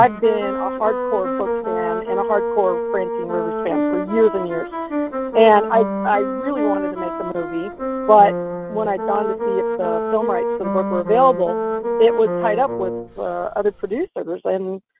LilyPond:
\new Staff \with { instrumentName = "bassoon" } { \time 4/4 \tempo 4 = 147 gis8 ais8 c'4 b4 c'8 ais8 | a4 ais2. | a4 d'4 e'4 f'8 e'8 | d'8 c'8 ais8 a8 g4 c'4 |
d'4 e'4 f'4 c'4 | f2 a4 ais4 | a4 ais4 g4 f4 | a4 ais4 f4 ais,4 | }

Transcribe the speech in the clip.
I've been a hardcore book fan and a hardcore Francine Rivers fan for years and years. And I I really wanted to make the movie. but when I'd gone to see if the film rights for the book were available, it was tied up with uh, other producers and